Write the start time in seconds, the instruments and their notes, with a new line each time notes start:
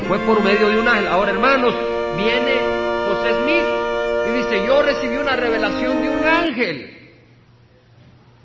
0.00 double bass A3, cello F4, oboe C5, violin F5
1.18 double bass A#3, oboe A#4, violin D5
5.31 double bass C4, cello D#4, violin D#5
5.87 oboe A4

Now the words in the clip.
fue por medio de un ángel. Ahora, hermanos, viene José Smith y dice, yo recibí una revelación de un ángel.